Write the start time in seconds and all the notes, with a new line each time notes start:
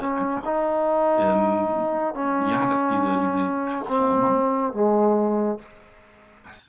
0.00 C#4
0.44 D#4
2.14 C#4
3.88 C4
4.73 G#3